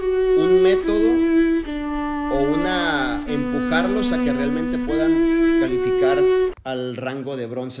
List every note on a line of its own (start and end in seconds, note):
0.00 0.81 F#4
0.83 1.64 E4
1.65 3.26 D4
3.26 4.88 B3
4.88 5.68 E4
5.68 6.49 F#4